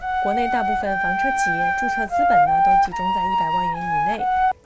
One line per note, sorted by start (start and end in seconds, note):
0.00 0.83 F#5
0.84 2.08 G5
2.09 2.46 F5
2.46 2.87 G5
2.91 3.74 A#5
3.74 4.15 G#5
4.17 4.52 F#5